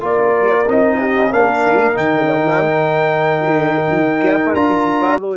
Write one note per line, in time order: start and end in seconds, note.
0.00 0.67 A#3
0.00 0.65 F4
0.00 0.98 A#4
0.00 0.69 D5
0.67 1.32 C4
0.67 1.31 D#4
0.67 1.32 D#5
0.98 1.29 G4
1.29 1.96 A#3
1.29 1.93 D4
1.29 5.16 A#4
1.29 1.96 F5
1.93 3.87 D#3
1.93 4.51 D#4
1.93 4.54 G5
3.87 4.52 D#4
4.53 5.18 D4
4.53 5.18 F4
4.53 5.18 A#5